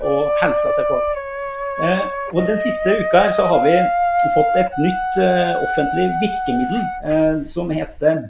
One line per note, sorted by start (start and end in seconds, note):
0.00 1.14 D5
1.14 2.32 C#5
2.34 3.51 D#5
3.51 4.69 F5
4.70 7.05 F#5